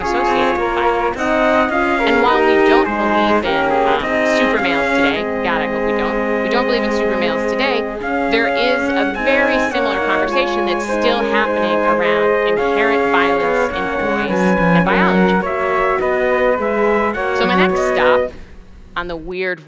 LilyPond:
<<
  \new Staff \with { instrumentName = "trumpet" } { \time 4/4 \tempo 4 = 105 cis''2 fis''4 f''4 | dis''4 c''4 ais'8 gis'8 dis''4 | f''4 dis''2.~ | dis''2 f''4. fis''8 |
gis''4 fis''4 gis''2~ | gis''4 dis''4 f''2 | fis''4 gis''4 fis''4 e''4 | dis''4 e''4 fis''4 dis''4 | }
  \new Staff \with { instrumentName = "flute" } { \time 4/4 gis'4 ais'4 dis''4. ais'8~ | ais'4 gis'4 g'4 gis'4~ | gis'1~ | gis'1~ |
gis'4 cis''2 c''8 ais'8 | c''2 cis''2~ | cis''4 b'4 ais'4 cis''4 | b'2 cis''4. b'8 | }
  \new Staff \with { instrumentName = "horn" } { \time 4/4 f'2 dis'4 f'8 gis'8 | g'4 dis'4 cis'4 dis'4 | cis'4 c'2.~ | c'2 cis'2 |
dis'4 cis'8 dis'8 f'4 dis'8 cis'8 | dis'4 gis'2. | cis'2. fis'4~ | fis'4 gis'4 fis'2 | }
  \new Staff \with { instrumentName = "cello" } { \time 4/4 cis'8 c'8 ais4 c'4 cis'4 | dis'4 gis4 ais4 c'4 | cis'4 gis2.~ | gis2 cis'2 |
c'4 ais4 gis2~ | gis2 cis'4. b8 | ais8 gis8 fis8 f8 fis4 ais4 | b4 gis4 ais8 fis8 b4 | }
>>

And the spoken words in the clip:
associate it with violence. And while we don't believe in um, super males today, God, I hope we don't, we don't believe in super males today, there is a very similar conversation that's still happening around inherent violence in boys and biology. So, my next stop on the weird